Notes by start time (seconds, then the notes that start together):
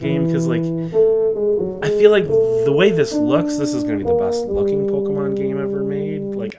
0.01 E3
0.92 A3
1.34 G#3
1.58 F#3
1.80 G#3
2.28 A3
3.11 D4
4.04 A#3
4.47 G3